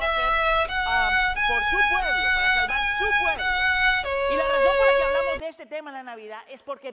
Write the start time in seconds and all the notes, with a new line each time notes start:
0.00 E5
0.68 F#5
1.35 G#5
2.02 F#5
2.68 G#5
3.38 F#5
4.04 C#5